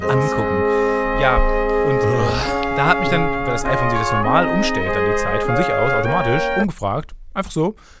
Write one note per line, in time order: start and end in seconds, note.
0.00 2.43 G#3
0.00 2.43 C4
0.00 4.84 G#4
0.00 2.41 D#5
2.41 3.63 C#4
2.41 3.04 C#4
2.41 3.63 F5
3.06 3.63 C#3
3.63 4.23 C#4
3.63 4.24 F4
3.63 3.93 D#5
3.93 4.23 C#5
4.23 4.84 C4
4.23 4.85 D#4
4.23 5.45 D#5
4.84 5.44 G#3
4.84 6.06 G#4
4.84 5.45 C5
5.44 6.04 C#4
5.44 6.64 C#5
5.44 6.04 F5
6.04 6.64 A#3
6.04 6.64 A#4
6.04 6.64 G5